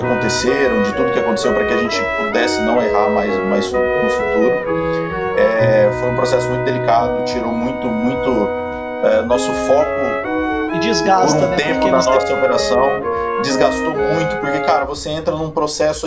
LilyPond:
<<
  \new Staff \with { instrumentName = "trumpet" } { \time 4/4 \tempo 4 = 129 b'4 dis''4 cis''4 dis''4 | e''4 fis''4 e''2 | dis''4 e''8 dis''8 cis''2 | b'2. fis''4~ |
fis''1 | gis''4 e''4 fis''4 gis''4 | fis''2 f''4 dis''4 | cis''4 dis''4 fis''4 f''4 | }
  \new Staff \with { instrumentName = "horn" } { \time 4/4 fis'4 b'4 cis''4. b'8 | ais'8 gis'8 fis'4 b'4 fis'4~ | fis'4 b'2 ais'4 | fis'2. b'4~ |
b'1 | dis''4 cis''4 b'8 a'8 gis'4 | cis''4 dis''4. cis''4 c''8 | ais'4 gis'8 ais'8 c''4 cis''4 | }
  \new Staff \with { instrumentName = "trombone" } { \time 4/4 dis'4 fis'2. | e'4 dis'2 cis'4 | b2 gis'4 fis'8 e'8 | dis'1~ |
dis'1 | gis'2 fis'4 e'4~ | e'4 dis'4 gis'4. fis'8 | f'4 dis'4 gis'2 | }
  \new Staff \with { instrumentName = "tuba" } { \time 4/4 b,4 b4 ais4 gis4 | cis'4 dis'4 gis4 ais4 | b8 ais8 gis8 fis8 e4 fis4 | b,2. b4~ |
b1 | c'4 cis'4 dis'4 e'4 | ais4 c'4 cis'4 gis4 | ais4 c'4 gis4 cis'4 | }
>>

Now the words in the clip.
aconteceram, de tudo que aconteceu, para que a gente pudesse não errar mais, mais no futuro. É, foi um processo muito delicado, tirou muito, muito é, nosso foco e desgasta, por um né? tempo na nossa operação, desgastou muito, porque, cara, você entra num processo